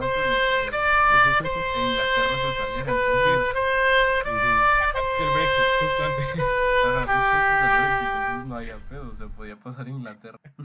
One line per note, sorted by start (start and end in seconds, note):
0.00 0.71 C5
0.72 1.42 D5
1.43 2.84 C5
2.87 3.54 B4
3.54 4.24 C5
4.24 4.94 D5
4.94 6.35 C5
6.38 7.07 B4
7.07 8.48 G4